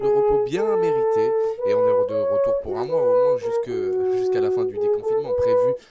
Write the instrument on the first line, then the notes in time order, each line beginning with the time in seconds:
horn
0.00 G#4
0.55 A4
1.57 B4
2.08 C#5
2.67 F#4
2.88 B4
3.41 A#4
3.69 F#4
4.73 G#4
5.02 A4
5.25 B4